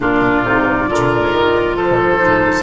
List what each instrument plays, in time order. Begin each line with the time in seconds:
0.00 bassoon A#2, clarinet D4, oboe F4, flute D5
0.43 bassoon C3, clarinet D#4
0.87 bassoon D3, clarinet F4, oboe A#4
1.32 bassoon D#3
1.75 bassoon F3, oboe A4, flute C5
2.18 clarinet D#4